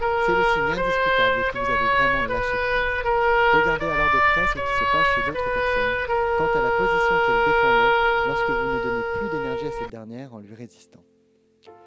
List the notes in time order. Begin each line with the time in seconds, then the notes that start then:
0.00 A#4
0.76 C5
1.54 C#5
2.28 B4
3.04 A#4
3.79 D5
4.55 C#5
5.34 B4
6.08 A#4